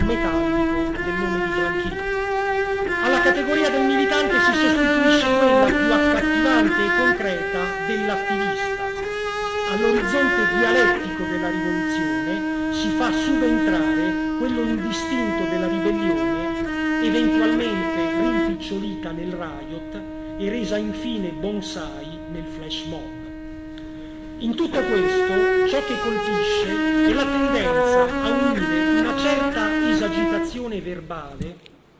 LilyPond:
\new Staff \with { instrumentName = "cello" } { \time 4/4 \tempo 4 = 63 e'4 f'4 g'4 f'8 g'8~ | g'8 f'16 dis'16 d'8 c'8 d'8 dis'8 f'8 g'8~ | g'4. gis'4 f'4 dis'8~ | dis'2.~ dis'8 e'8~ |
e'4. dis'4 e'4 dis'8~ | dis'1~ | dis'2 fis'4 gis'4 | dis'8 cis'8 b8 cis'8 dis'8 cis'8 dis'8 e'8 | }